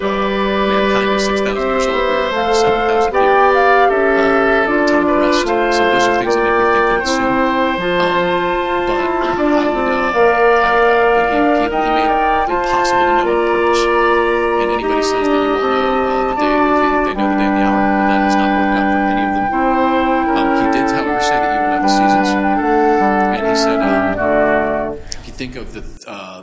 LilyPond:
<<
  \new Staff \with { instrumentName = "flute" } { \time 4/4 \tempo 4 = 77 d''2 e''4 f''4 | g''8 f''8 e''4 d''4 f''4 | g''2 a''2~ | a''4 f''2 g''4 |
a''4 ais''2. | a''2 g''2~ | g''2. fis''4 | g''8 fis''16 g''16 fis''4 e''4 d''4 | }
  \new Staff \with { instrumentName = "oboe" } { \time 4/4 b'2 c''2 | d''4 a'4. b'8 c''4 | d''4 c''2. | d''2. dis''8 d''8 |
c''4 d''2 dis''4~ | dis''4 d''4 b'2~ | b'4 c''4 ais'8 a'4. | b'4 a'4. g'8 fis'4 | }
  \new Staff \with { instrumentName = "clarinet" } { \time 4/4 g'2. a'4 | g'2 f'2~ | f'4 e'4 f'2~ | f'4 ais'2. |
f'2. g'4~ | g'4 fis'4 d'2~ | d'4 e'2 d'4~ | d'2 cis'4 a4 | }
  \new Staff \with { instrumentName = "bassoon" } { \time 4/4 g2 c'8 b8 a4 | b4 cis'4 d'4 a4 | ais4 c'4 f4 f'8 e'8 | d'8 c'8 ais4. d'8 dis'4 |
f'4 ais2 dis'8 d'8 | c'4 d'4 g2~ | g4 c'4 cis'4 d'4 | g4 a8 g8 a8 g,8 d4 | }
>>